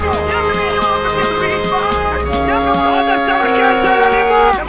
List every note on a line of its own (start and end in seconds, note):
0.00 2.25 G#3
0.00 3.39 G#4
0.00 2.24 C5
0.00 2.27 D#5
2.24 3.40 C#4
2.24 4.50 C#5
2.24 3.40 F5
3.39 3.96 C4
3.39 4.52 A#4
3.39 4.52 F#5
3.96 4.52 A#3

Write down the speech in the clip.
Them no really want to see me reach far. Them no want ah, ¿Dónde está la gente de Limón?